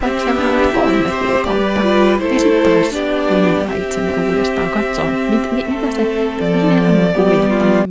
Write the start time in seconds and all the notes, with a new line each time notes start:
0.00 C4 G4 E5
0.35 B3 D4
0.72 C4 E4
1.08 G4 C5
1.44 G3 B4 D5
1.82 F4
2.18 A3 E4 A4 C5
2.90 B3 D4 G4 D5
3.65 C4 E5
5.64 A3 A4
6.40 F3 D5
7.14 G3 B3 G4
7.49 F4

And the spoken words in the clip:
vaikka seuraavat kolme kuukautta, ja sitten taas linjata itsemme uudestaan, katsoa, mit, mit, mitä se, mihin elämä on kuljettanut